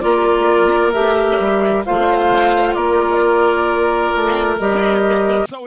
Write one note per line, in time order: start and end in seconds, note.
0.00 0.93 A#3
0.00 0.91 F4
0.00 1.85 A#4
0.00 0.91 D5
0.92 1.39 A3
0.92 1.84 G4
0.92 1.83 E5
1.39 1.84 G3
1.85 2.75 A3
1.85 4.57 F4
1.85 2.75 C5
1.85 2.73 F5
2.73 4.12 A#3
2.73 5.46 A#4
2.73 4.55 D5
4.15 4.59 A3
4.59 5.46 G3
4.59 5.46 G4
4.59 5.46 D#5